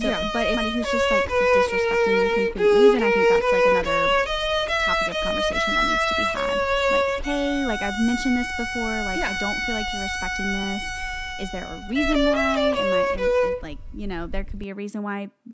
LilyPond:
\new Staff \with { instrumentName = "violin" } { \time 4/4 \tempo 4 = 141 dis''2 cis''4 b'4 | ais'2 gis'4 ais'4 | b'4 cis''4 dis''4 e''4 | dis''4 e''2 cis''4~ |
cis''4 fis''2.~ | fis''1~ | fis''1 | e''8 d''8 e''8 d''8 cis''4 b'4 | }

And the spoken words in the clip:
So Yeah. but if somebody who's just like disrespecting them completely then i think that's like another topic of conversation that needs to be had. Like hey like i've mentioned this before. Like i don't feel like you're respecting this. Is there a reason why? Am i am, is like you know there could be a reason why